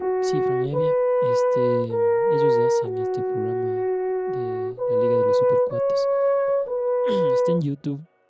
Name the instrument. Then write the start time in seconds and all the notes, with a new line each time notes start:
horn
0.00 F#4
0.72 B4
1.89 A#4
2.84 F#4
4.77 B4
5.70 C#5
6.66 B4